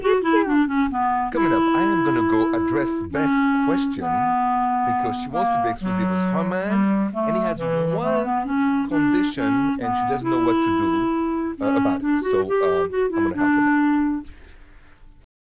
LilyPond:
\new Staff \with { instrumentName = "clarinet" } { \time 4/4 \tempo 4 = 135 fis'8 e'8 d'8 cis'8 b4 e'4~ | e'2. cis'4~ | cis'4 b2. | ais4 fis2 g4 |
a4 e4 a8 b8 cis'4 | d'4 cis'4 b4 e'4~ | e'2 cis'4 d'8 fis'8 | g'4 fis'8 e'8 d'2 | }